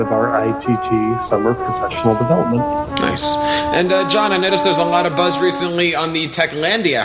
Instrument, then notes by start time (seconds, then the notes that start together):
trombone
0.00 C#4
0.64 F#4
1.30 G4
1.58 F#4
1.92 E4
2.55 D4
2.88 C#4
3.19 D4
3.86 C#4
4.47 D4
5.09 C#4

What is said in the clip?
of our ITT summer professional development. Nice. And uh, John, I noticed there's a lot of buzz recently on the Techlandia